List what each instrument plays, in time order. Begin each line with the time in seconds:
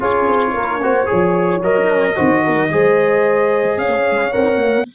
0.00 tuba C#4, trombone F4, horn G#4, trumpet C#5
0.27 tuba C4
0.53 tuba A#3, horn A#4
0.81 trombone F#4, horn C5
1.06 trombone G#4, horn C#5
1.12 tuba F3
1.61 tuba F#3, trombone A#4, trumpet D#5
2.15 tuba D#3, trombone F#4, horn C5
2.44 horn A#4
2.70 tuba G#3, trombone G#4, horn C5
3.77 tuba C#4, horn C#5, trumpet F5
4.32 tuba C4, trombone A#4, trumpet F#5
4.61 tuba A#3